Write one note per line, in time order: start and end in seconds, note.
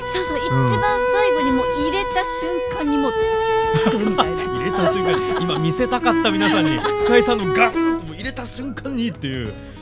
0.00 2.85 B4
2.85 3.99 A4
4.01 6.00 F#4
6.00 6.26 E4
6.26 6.82 D#4
6.82 7.39 G#4
7.44 7.72 F#4
7.74 8.02 E4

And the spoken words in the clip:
そうそう、うん。一番最後にもう入れた瞬間にもうつくみたいな。入れた瞬間に。今見せたかった皆さんに深井さんのガスッと入れた瞬間にっていう。